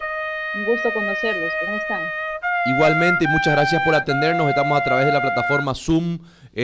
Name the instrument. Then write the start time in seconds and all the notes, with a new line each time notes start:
trumpet
0.00 D#5
2.42 F5
3.23 G5
4.08 F5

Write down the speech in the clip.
Un gusto conocerlos. ¿Cómo están? Igualmente, muchas gracias por atendernos. Estamos a través de la plataforma Zoom.